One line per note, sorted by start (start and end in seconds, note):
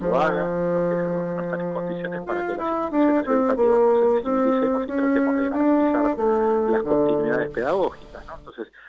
0.00 2.25 F3
2.25 2.58 F4
2.58 2.91 E4
2.91 3.23 D4
3.25 3.56 C4
3.56 4.21 A#3
4.23 4.86 C4
4.86 5.52 C#4
5.52 6.16 D4
6.16 6.82 A3
6.84 7.49 D3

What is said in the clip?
lo hagan, y en los que no están en condiciones para que las instituciones educativas nos sensibilicemos y tratemos de garantizar las continuidades pedagógicas, ¿no? Entonces,